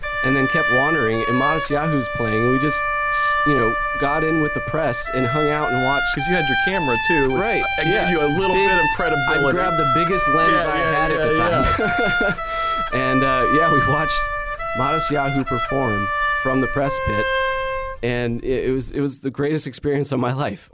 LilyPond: \new Staff \with { instrumentName = "oboe" } { \time 4/4 \tempo 4 = 107 d''2 cis''4 d''4~ | d''1~ | d''4 e''4 f''4 g''4 | a''4 g''2 a''4 |
f''4 e''4 d''4 cis''4 | d''8 e''8 f''4 e''4 d''4~ | d''2 e''4 f''8 e''8 | d''2 c''2 | }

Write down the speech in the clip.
and then kept wandering. And Matisyahu's playing, and we just you know got in with the press and hung out and watched. because you had your camera too, which Right, I yeah. gave you a little Big- bit of credibility. I grabbed the biggest lens Yeah, I yeah, had at the time. and uh, yeah, we watched Matisyahu perform from the press pit, and it, it was it was the greatest experience of my life.